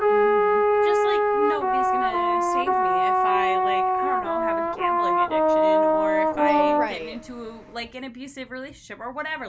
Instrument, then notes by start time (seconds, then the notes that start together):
trombone
0.00 G#4
1.61 F#4
2.13 F4
2.65 F#4
4.24 E4
4.78 F4
5.29 D#4
6.35 D4